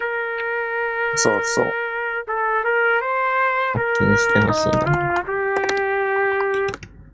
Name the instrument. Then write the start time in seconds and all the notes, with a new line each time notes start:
trumpet
0.00 A#4
2.27 A4
2.64 A#4
3.01 C5
3.76 A#4
4.48 D#4
4.85 F4
5.27 G4